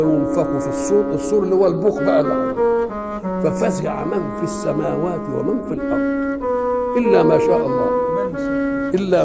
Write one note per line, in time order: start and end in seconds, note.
0.00 1.91 C#3
1.94 2.22 C#4
2.22 2.54 C4
2.55 2.87 A#3
2.88 3.20 G#3
3.21 3.83 F#3
3.83 5.74 G#3
5.75 6.39 C#4
6.39 7.02 B3
7.02 7.65 A#3
7.65 8.29 B3
8.32 8.93 C#4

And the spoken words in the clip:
ينفخ في الصور الصور اللي هو البوخ بقى اللي ففزع من في السماوات ومن في الأرض. إلا ما شاء الله. من شاء إلا